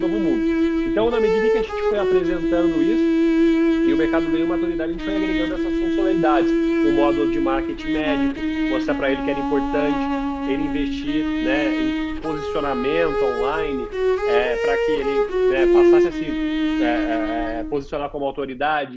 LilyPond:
\new Staff \with { instrumentName = "viola" } { \time 4/4 \tempo 4 = 108 e'2 a'4 gis'8 fis'8 | e'1~ | e'4 dis'4 e'2~ | e'2 dis'8 cis'8 dis'4 |
cis'1 | dis'2 gis'2~ | gis'4 fis'8 gis'8 ais'4 gis'8 fis'8 | f'4 dis'2. | }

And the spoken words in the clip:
novo mundo. Então, na medida que a gente foi apresentando isso, e o mercado ganhou maturidade, a gente foi agregando essas funcionalidades. O módulo de marketing médico, mostrar para ele que era importante ele investir né, em posicionamento online é, para que ele né, passasse a se é, é, é, posicionar como autoridade